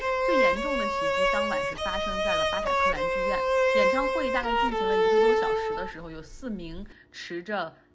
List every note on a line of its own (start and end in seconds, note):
0.00 0.56 C5
0.56 1.75 C#5
1.77 2.65 D#5
2.65 2.94 C#5
2.96 4.42 C5
4.42 4.71 A#4
4.71 5.90 A4